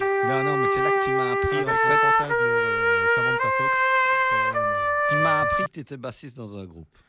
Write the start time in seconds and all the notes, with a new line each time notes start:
0.00 G4
1.66 A4
2.29 A#4
3.39 C5
4.53 D5